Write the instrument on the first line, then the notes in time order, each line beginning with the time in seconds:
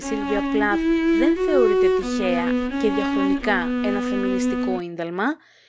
viola
0.01 C#4
0.70 E4
1.36 F#4
2.02 B3
2.70 C#4
3.42 B3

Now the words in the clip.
Σίλβια Πλάθ δεν θεωρείται τυχαία και διαχρονικά ένα φεμινιστικό ίνταλμα.